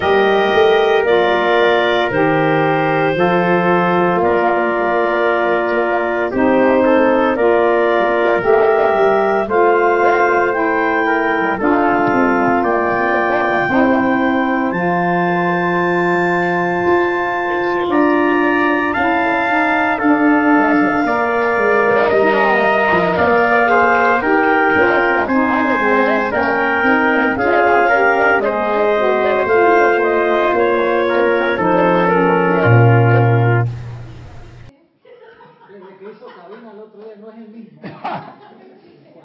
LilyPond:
<<
  \new Staff \with { instrumentName = "clarinet" } { \time 4/4 \tempo 4 = 57 dis''4 d''4 c''2 | d''2 c''4 d''4 | e''4 f''4 g''4 f''4 | g''2 a''2~ |
a''4 ais''4 a''4 f''4~ | f''4 ais''4 f''4 g''4 | gis''4 g''4 f''4 dis''4 | f''8 dis''8 cis''4 c''8 ais'4. | }
  \new Staff \with { instrumentName = "trumpet" } { \time 4/4 ais'2. a'4 | ais'2 g'8 a'8 ais'4~ | ais'4 c''4. ais'8 a'4 | d''4 c''2.~ |
c''4 d''4 f''4 a'4 | d''4 dis''4 d''8 c''8 ais'4 | c''4 ais'4 gis'8 ais'8 c''4~ | c''4. ais'8 a'4 f'4 | }
  \new Staff \with { instrumentName = "saxophone" } { \time 4/4 g'4 f'4 g'4 f'4~ | f'2 dis'4 f'4 | g'4 f'4 e'4 f'4~ | f'4 e'4 f'2~ |
f'2 e'8 dis'8 d'4 | ais'2~ ais'8 gis'8 g'8 f'8 | dis'8 c'8 cis'8 dis'8 f'8 g'8 gis'8 fis'8 | f'2 dis'8 cis'4. | }
  \new Staff \with { instrumentName = "tuba" } { \time 4/4 g8 a8 ais4 dis4 f4 | ais2 c'4 ais4 | a8 g8 a2 d'8 c'8 | ais4 c'4 f2 |
f'4 d'4 cis'4 d'4 | ais8 gis8 g8. f16 ais4 dis'8 cis'8 | c'8 gis8 ais8 c'8 cis'4 gis4 | a4 ais4 f4 ais,4 | }
>>